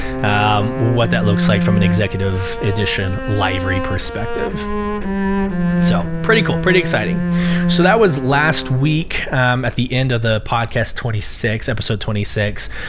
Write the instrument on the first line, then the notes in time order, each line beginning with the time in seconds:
cello
0.00 C3
1.01 F3
2.01 A#3
3.00 C4
4.00 A#3
4.51 G#3
5.04 G3
5.50 F3
6.03 E3
7.00 F3
7.97 C3